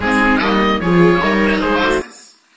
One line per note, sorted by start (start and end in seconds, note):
0.00 0.39 G#3
0.00 0.42 C4
0.00 0.82 D#4
0.00 0.39 G#4
0.39 0.80 G3
0.39 0.82 A#3
0.39 0.80 D#5
0.80 1.20 F3
0.80 1.20 F4
0.80 1.21 G#4
0.80 1.60 C#5
1.20 1.63 G3
1.20 2.01 D#4
1.20 1.60 A#4
1.60 1.81 G#3
1.60 1.80 G#4
1.60 2.00 C5
1.81 2.02 A3
1.81 2.02 F#4